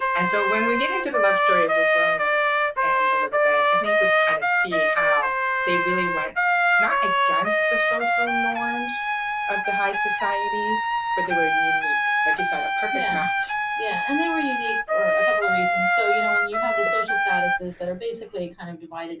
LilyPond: \new Staff \with { instrumentName = "trumpet" } { \time 4/4 \tempo 4 = 109 c''2 d''4 dis''4 | d''4 c''4 d''4 dis''4 | f''8 dis''8 d''8 c''2 f''8~ | f''8 cis''4 dis''4 f''8 g''8 gis''8~ |
gis''4. g''8 gis''8 ais''4.~ | ais''8 g''4 gis''4 g''4.~ | g''8 gis''2~ gis''8 dis''4 | f''2 e''4 g''4 | }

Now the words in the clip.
And so when we get into the love story with William and Elizabeth, I think we kind of see how they really went not against the social norms of the high society, but they were unique. Like you said, a perfect Yeah. match. Yeah, and they were unique for a couple of reasons. So, you know, when you have the social statuses that are basically kind of divided